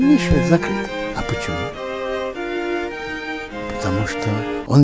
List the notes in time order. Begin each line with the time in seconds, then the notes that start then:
0.00 F3 F4 C5 G#5
0.57 G3 A#4 G5
0.86 G#3 D#4 C5
1.13 A#3 A#4 D5 F5
1.44 G#4
1.73 C4 G4 C5 D#5
2.33 D4 F4 A#4 F5
2.90 D#4 G5
3.50 G#3 C5 F5
3.80 D4
3.92 C4
4.05 A#3 D4 A#4
4.35 G#4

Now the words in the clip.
Миши закрыта. А почему? Потому что он